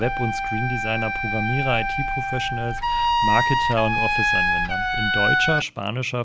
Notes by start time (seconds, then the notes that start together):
0.00 G5
2.81 A#5
3.76 G#5
4.69 F#5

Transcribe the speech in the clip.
Web- und Screendesigner, Programmierer, IT-Professionals, Marketer und Office-Anwender. In deutscher, spanischer,